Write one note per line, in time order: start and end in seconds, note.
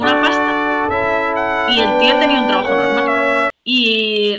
0.00 0.88 D4
0.00 0.90 F#4
0.00 1.76 A4
0.00 0.89 D5
0.88 1.76 C#4
0.88 1.74 E4
0.88 1.33 E5
1.35 1.77 F#5
1.74 2.64 B3
1.74 2.62 D4
1.74 2.64 B4
1.74 2.65 G5
2.64 3.50 A#3
2.64 3.50 C#4
2.64 3.50 C#5
2.64 3.07 F#5
3.07 3.50 E5